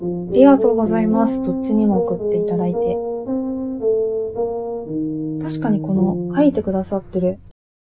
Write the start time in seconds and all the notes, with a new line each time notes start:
0.00 F3
0.30 G3
0.57 A3
0.84 F3
1.10 C4
1.92 A#3
2.18 G#3
2.72 A#3
3.26 C4
3.80 A3
4.35 A#3
4.86 D#3
5.95 F3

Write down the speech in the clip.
りがとうございます。どっちにも送っていただいて。確かにこの書いてくださってる